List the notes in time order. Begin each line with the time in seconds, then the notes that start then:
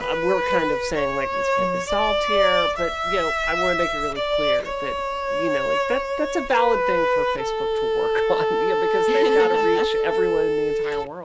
0.00 B4
0.94 C#5
1.87 D5
2.76 E5
4.15 D5
4.64 C#5
6.49 B4
7.37 A4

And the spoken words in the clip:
Uh, we're kind of saying like this can't be mm. solved here, but you know, I want to make it really clear that you know, like that that's a valid thing for Facebook to work on, you know, because they've got to reach everyone in the entire world.